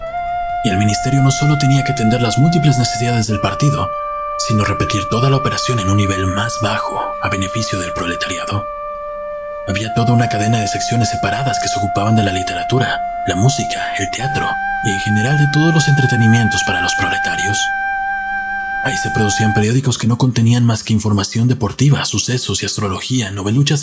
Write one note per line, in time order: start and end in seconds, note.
0.00 3.25 F5
3.28 9.83 D5
9.83 14.17 F5
14.17 19.63 G5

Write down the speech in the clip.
Y el ministerio no solo tenía que atender las múltiples necesidades del partido, sino repetir toda la operación en un nivel más bajo, a beneficio del proletariado. Había toda una cadena de secciones separadas que se ocupaban de la literatura, la música, el teatro y en general de todos los entretenimientos para los proletarios. Ahí se producían periódicos que no contenían más que información deportiva, sucesos y astrología, noveluchas